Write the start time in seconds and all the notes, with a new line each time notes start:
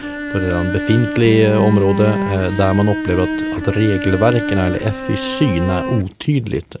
0.00 D4
1.23 G3
2.38 D#4
3.59 D4
4.81 C4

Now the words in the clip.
på redan befintligt eh, område eh, där man upplever att, att regelverken eller FI syn är otydligt.